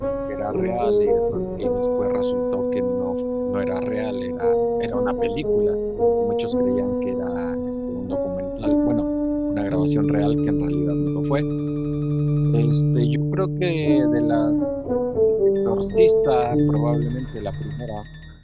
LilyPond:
\new Staff \with { instrumentName = "tuba" } { \time 4/4 \tempo 4 = 113 cis'4 fis8 gis8 ais8 fis8 b4~ | b1~ | b16 ais4 b8 ais8 gis4 ais8.~ | ais16 b2. cis'8.~ |
cis'16 d'2 d4.~ d16~ | d1~ | d2 d'4. cis'8 | b8 a8 g4 a4 d4 | }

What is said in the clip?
que era real y, y después resultó que no, no era real, era, era una película. Muchos creían que era este, un documental, bueno, una grabación real que en realidad no lo fue. Este, yo creo que de las Exorcista, probablemente la primera